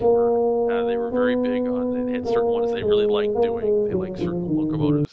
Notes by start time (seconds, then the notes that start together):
0.00 A#3
1.11 B3
2.24 A#3
2.81 G#3
3.35 A#3
3.60 G#3
3.91 F#3
4.20 F3
4.46 D#3
4.79 D3